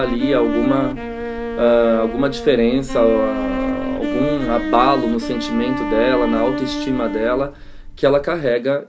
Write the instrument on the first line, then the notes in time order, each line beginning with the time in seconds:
viola
0.00 C4
0.19 D4
0.95 A#3
2.86 C4
4.01 D4
4.38 D#4
5.20 D4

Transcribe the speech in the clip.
ali alguma uh, alguma diferença, uh, algum abalo no sentimento dela, na autoestima dela, que ela carrega